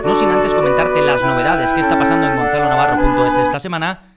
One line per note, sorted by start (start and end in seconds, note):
0.00 0.60 D3
0.00 1.17 F#4
0.00 0.63 A4
0.00 1.19 D5
0.60 1.19 B3
0.60 1.80 B4
1.17 2.35 E4
1.17 1.79 E4
1.17 2.37 G5
1.79 2.38 C#4
1.79 2.97 A4
2.37 2.96 D4
2.37 3.55 D4
2.37 2.96 F#5
2.96 3.55 B3
2.96 3.55 B4
2.96 3.55 G#5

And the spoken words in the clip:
No sin antes comentarte las novedades que está pasando en gonzalonavarro.es esta semana.